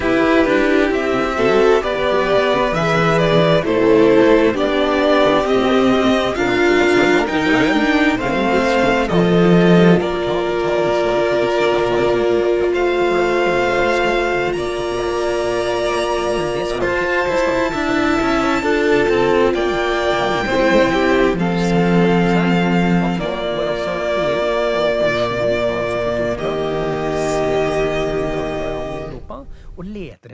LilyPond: <<
  \new Staff \with { instrumentName = "violin" } { \time 4/4 \tempo 4 = 66 b'4 e''4 d''4 e''8 d''8 | c''4 d''4 dis''4 f''4 | g''4 f''4 dis''4 d''4~ | d''2 f''2 |
ais''2~ ais''8 a''4.~ | a''4. g''2 f''8~ | f''4. d''2~ d''8~ | d''4 dis''2. | }
  \new Staff \with { instrumentName = "violin" } { \time 4/4 g'4. a'8 b'2 | a'4 g'2 ais'4~ | ais'4 c''4 a'4 ais'4~ | ais'2 c''2 |
d''2~ d''8 c''4 e''8~ | e''8 a'4 d''4 c''8 g'8 a'8~ | a'4. f'2~ f'8~ | f'4 g'2. | }
  \new Staff \with { instrumentName = "viola" } { \time 4/4 e'4. fis'8 g'4 gis'4 | e'4 d'4 c'4 f'4 | dis'8 d'8 c'4 f'2~ | f'1~ |
f'2.~ f'8 e'8~ | e'8 f'2 e'4 c'8~ | c'4. ais2~ ais8~ | ais1 | }
  \new Staff \with { instrumentName = "cello" } { \time 4/4 e'8 d'8 c'4 b4 e4 | a4 b4 c'4 d'4 | dis'4 a4 f4 ais4~ | ais2 a2 |
ais2~ ais8 f'8 e'8 d'8 | cis'8 d'8 c'8 ais4 c'4 f8~ | f4. ais2 ais,8~ | ais,4 dis2. | }
>>